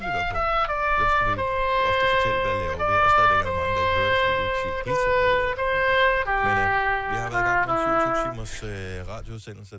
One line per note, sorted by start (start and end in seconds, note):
0.00 0.34 F5
0.34 0.68 E5
0.68 1.36 D5
1.36 2.76 C5
2.79 3.44 D5
3.44 4.84 C5
4.86 5.56 B4
5.57 6.25 C5
6.25 7.30 G4
7.32 7.66 F4
7.66 8.36 E4